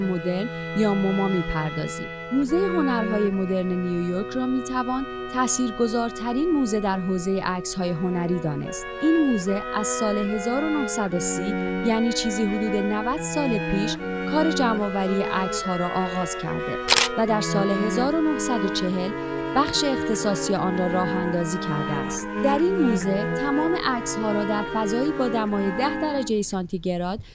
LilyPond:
<<
  \new Staff \with { instrumentName = "oboe" } { \time 4/4 \tempo 4 = 73 e''2. cis''4 | dis''1~ | dis''2~ dis''8 cis''4 dis''8~ | dis''8 f''4 fis''2~ fis''8 |
gis''4 fis''4 e''2 | dis''4 cis''4 b'4 ais'4~ | ais'4 gis'4 dis''4 b'8 ais'8 | gis'4 ais'2 gis'4 | }
  \new Staff \with { instrumentName = "clarinet" } { \time 4/4 b'2. ais'4 | b'1~ | b'2~ b'8 cis''4 b'8~ | b'4. ais'4 b'4.~ |
b'4 ais'4 b'4 cis''4 | b'8 ais'8 gis'2. | g'4 dis'2. | gis'2 g'4 dis'4 | }
  \new Staff \with { instrumentName = "cello" } { \time 4/4 gis'2. fis'4~ | fis'1~ | fis'1~ | fis'8 gis'4 cis'4 dis'4. |
e'8 dis'8 cis'4 gis'4 fis'4~ | fis'4 e'4 dis'4 e'4 | dis'8 cis'8 b4 ais4 gis8 ais8 | b4 e'4 dis'8 cis'8 c'4 | }
  \new Staff \with { instrumentName = "cello" } { \time 4/4 e2. fis4 | b,1~ | b,4. b4 ais4 b8~ | b8 gis4 fis4 b4. |
e4 fis4 gis4 ais4 | b4 e8 fis8 gis4 cis4 | dis4 gis,4 g4 gis8 fis8 | e8 dis8 cis4 dis4 gis,4 | }
>>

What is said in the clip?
مدرن یا موما می‌پردازیم. موزه هنرهای مدرن نیویورک را می‌توان تاثیرگذارترین موزه در حوزه عکس های هنری دانست. این موزه از سال 1930 یعنی چیزی حدود 90 سال پیش کار جمعآوری عکس ها را آغاز کرده و در سال 1940 بخش اختصاصی آن را راه اندازی کرده است. در این موزه تمام عکس ها را در فضایی با دمای 10 درجه سانتیگراد